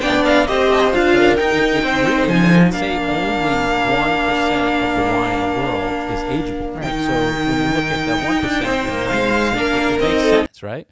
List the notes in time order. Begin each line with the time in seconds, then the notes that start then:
0.00 B3 D4 D5 G5
0.24 F5
0.46 C4 G4 C5 D#5
0.92 D4 F4 F5
1.16 A#4
1.36 D#4 G5
1.82 C4 C5
2.27 F3 G#5
2.72 A#3 D4 A#4 F5
6.81 D#3 D#4 G5
8.20 D#4
8.42 D4
8.63 C4 C5
8.88 A#3
9.07 G#3 F5
9.54 A#3 D4 A#4
9.99 C4 D#4 D#5
10.22 A4